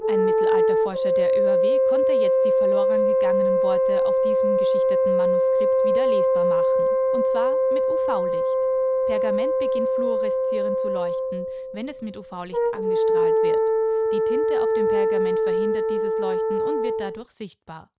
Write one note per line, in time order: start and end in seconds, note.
0.00 0.91 A4
0.92 12.51 C5
12.51 12.74 A#4
12.74 17.26 A4